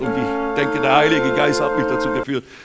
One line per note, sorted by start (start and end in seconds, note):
0.00 2.23 A3
0.00 0.54 C#4
0.00 1.11 C#5
0.00 2.23 F5
0.54 1.11 D#4
1.11 1.67 F4
1.11 2.23 C5
1.67 2.23 D#4